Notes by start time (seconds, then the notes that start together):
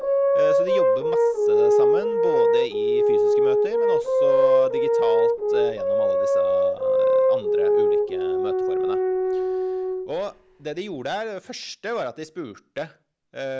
0.00 C#5
0.66 C5
1.01 A#4
1.34 G#4
2.01 A#4
2.70 G#4
3.70 A#4
4.04 C5
4.70 A#4
5.38 G#4
5.76 C#5
6.78 C5
7.41 G#4
8.07 F#4